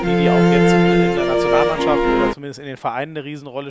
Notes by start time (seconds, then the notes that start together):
0.00 F3 F4 A4 F5
1.16 A#3 A#4 D5
1.75 C#4 F4 A#4
2.03 G#3 C4